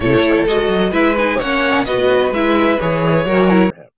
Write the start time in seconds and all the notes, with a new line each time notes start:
0.00 A3 E4 A4 C#5
0.46 G#3 F#4 D#5
0.68 F#3
0.90 G#3 E4 B4 E5
1.17 D#4 G#5
1.38 A#3 C#4 C#5 F#5
1.85 B3 F#4 B4 D#5
2.30 G#3 E4 E5
2.80 E3 G#4 C#5
3.25 F#3 F#4 A#4
3.49 E4